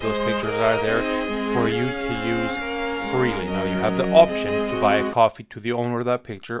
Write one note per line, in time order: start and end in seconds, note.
0.00 0.43 G#3
0.00 0.84 G#4
0.00 0.44 C5
0.00 1.70 D#5
0.43 0.86 A#3
0.43 0.87 A#4
0.86 1.27 C4
0.86 1.28 D#4
0.86 2.58 G#4
1.27 1.70 G#3
1.27 1.71 C4
1.70 4.26 C#4
1.70 2.14 C#4
1.70 3.42 F5
2.14 2.57 C4
2.58 3.01 A#3
2.58 4.27 A#4
3.03 3.42 G#3
3.42 4.27 F#3
3.42 5.13 D#5
4.26 5.13 G#3
4.26 5.12 C4
4.26 4.70 G#4
4.71 5.13 F#4